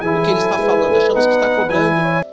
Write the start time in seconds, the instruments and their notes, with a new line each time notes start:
0.00 tuba E3, trombone E4, horn G#4, trumpet G#5
0.27 tuba F#3, horn A4
0.56 tuba G#3, horn B4
0.89 tuba A3
1.13 tuba B3, trombone D#4, trumpet F#5
1.69 tuba E3, trombone E4, trumpet G#5
2.01 horn C#5